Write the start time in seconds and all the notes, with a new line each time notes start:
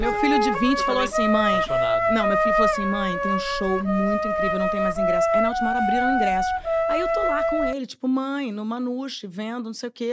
0.01 G#4
0.54 C#5
1.11 D#5
1.67 E5
2.22 D#5
2.72 C#5
3.84 D#5
4.95 E5
5.49 F#5
6.63 E5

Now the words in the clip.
Meu filho de 20 Eu falou assim, mãe. Apaixonado. Não, meu filho falou assim, mãe, tem um show muito incrível, não tem mais ingresso. Aí na última hora abriram ingressos. Aí eu tô lá com ele, tipo, mãe, no Manuche, vendo não sei o quê,